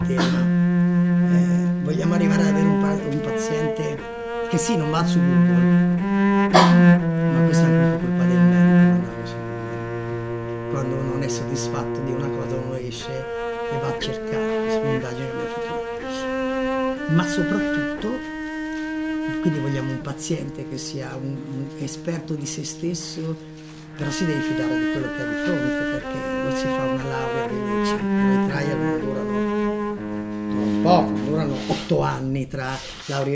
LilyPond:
\new Staff \with { instrumentName = "cello" } { \time 4/4 \tempo 4 = 60 f2 g4 a4 | ais4 f4 g8 f8 e4 | f4 ais,2.~ | ais,4 ais4 a4 ais4 |
c'4 d'4 dis'2 | dis1 | dis'4 d'4 c'4 ais8 gis8 | g8 dis8 gis4 gis,2 | }